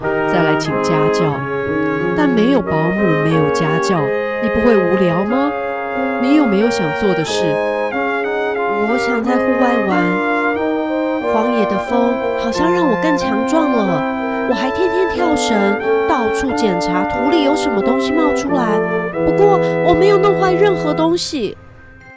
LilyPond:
<<
  \new Staff \with { instrumentName = "trumpet" } { \time 4/4 \tempo 4 = 91 ais'4 gis'4 cis''2 | dis''4 cis''4 dis''2 | f''2 g''4 gis''4 | f''8 fis''8 f''4 dis''4 f''4 |
g''2. a''4 | g''2 a''4 f''4 | g''4 f''2 e''4 | d''4 e''2. | }
  \new Staff \with { instrumentName = "horn" } { \time 4/4 g'4 dis'4 gis'2 | ais'8 gis'4 g'8 c''2 | cis''2. c''4 | gis'4. ais'8 c''4 ais'4~ |
ais'8 c''8 d''4 c''2~ | c''8 d''8 c''8 ais'8 a'2~ | a'2 g'2 | a'4 gis'2. | }
  \new Staff \with { instrumentName = "trombone" } { \time 4/4 dis'4 c'4 cis'2~ | cis'8 c'8 cis'4 gis'2~ | gis'2 ais'4 dis'4 | cis'8 dis'8 f'8 g'8 gis'4 f'4 |
dis'4 f'4 e'4 f'4~ | f'4 e'2 d'4 | cis'4 d'2 c'8 b8 | a4 b2. | }
  \new Staff \with { instrumentName = "tuba" } { \time 4/4 dis4 gis4 cis8 dis8 f4 | fis8 gis8 ais4 gis2 | cis'4 c'4 ais4 gis4 | cis'2 c'4 d'4 |
dis'4 ais4 c'8 ais8 f4 | c'2 cis'4 b4 | a4 d'4 b4 c'4 | f4 e2. | }
>>